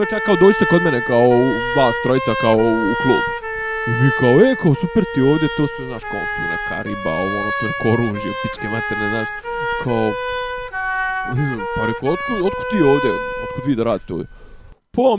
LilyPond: \new Staff \with { instrumentName = "oboe" } { \time 4/4 \tempo 4 = 140 a'2. ais'4~ | ais'4 c''4 ais'2 | a'2. ais'4~ | ais'2 gis'2 |
cis''2. c''4 | gis'2 ais'4 b'4~ | b'4 fis'4. gis'8 ais'4 | cis''4 b'2. | }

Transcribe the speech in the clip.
večer, kao dođite kod mene kao vas trojica kao u, klub. I mi kao, e, kao, super ti ovdje, to sve, znaš, kao, tu neka riba, ovo, ono, tu neko oružje, pičke materne, znaš, kao, pa rekao, otkud, otkud ti ovdje, otkud vi da radite ovdje? Pa